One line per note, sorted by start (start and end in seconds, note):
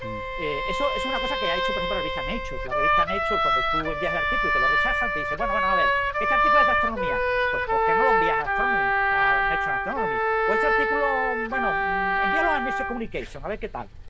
0.00 2.69 C5
2.70 3.06 D5
3.06 3.83 E5
3.84 5.37 D5
5.38 6.13 C#5
6.13 6.90 D5
6.95 7.67 B4
7.67 8.44 A4
8.45 9.95 G4
9.95 11.49 A4
11.50 13.04 G4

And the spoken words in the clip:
mm, Eh, eso, eso es una cosa que ha hecho, por ejemplo, la revista Nature. La revista Nature, cuando tú envías el artículo y te lo rechazan, te dice, bueno, bueno, a ver, este artículo es de astronomía. Pues, ¿por qué no lo envías a Astronomy, a Nature Astronomy? O este artículo, bueno, mm, envíalo a Nature Communication, a ver qué tal.